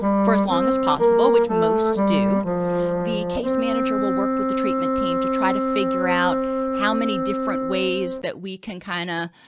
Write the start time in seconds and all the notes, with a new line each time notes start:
0.00 G3
0.48 C4
0.99 A#3
1.48 A3
1.95 G3
2.44 F3
3.41 C4